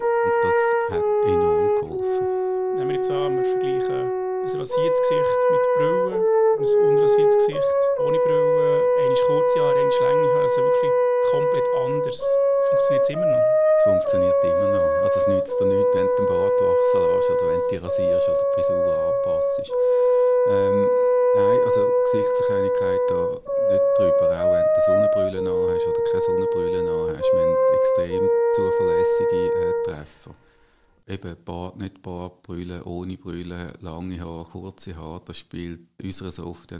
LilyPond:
\new Staff \with { instrumentName = "horn" } { \time 4/4 \tempo 4 = 64 ais'4 gis'4 fis'2~ | fis'4 b'4. a'8 gis'4 | cis''8 b'2.~ b'8~ | b'4 cis''4 dis''4 cis''4~ |
cis''8 b'2~ b'8 cis''4~ | cis''4 b'2.~ | b'4 cis''4 dis''4 ais'4~ | ais'4 c''4 ais'2 | }